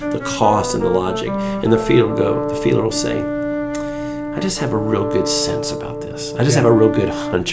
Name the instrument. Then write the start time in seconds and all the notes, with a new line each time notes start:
bassoon
0.00 D4
0.19 C#4
0.41 B3
0.79 A#3
1.03 A3
1.25 G3
1.64 A3
2.05 D3
2.88 D4
4.54 D3
6.55 D4